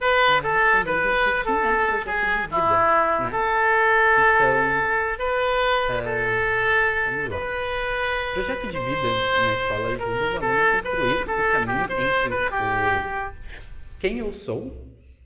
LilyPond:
\new Staff \with { instrumentName = "oboe" } { \time 4/4 \tempo 4 = 144 b'4 a'4 b'4. a'8~ | a'4 gis'4 e'2 | a'1~ | a'8 b'2 a'4.~ |
a'4. b'2~ b'8~ | b'4 c''2. | ais'4 a'4 b'4 a'4 | g'8 c''4 b'8 g'2 | }